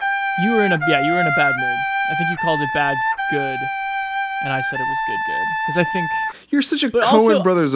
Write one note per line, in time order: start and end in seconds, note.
0.00 0.79 G5
0.80 1.57 F5
1.57 2.36 G5
2.37 3.16 A5
3.17 4.74 G5
4.74 6.32 A5